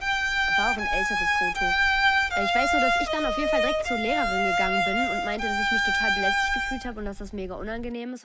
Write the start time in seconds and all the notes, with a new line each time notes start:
0.00 G5
0.78 G#5
1.55 G5
2.30 F5
3.06 D#5
3.84 F5
5.37 G5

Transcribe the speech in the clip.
war auch ein älteres Foto. Äh, Ich weiß nur, dass ich dann auf jeden Fall direkt zur Lehrerin gegangen bin und meinte, dass ich mich total belästigt gefühlt habe und dass das mega unangenehm ist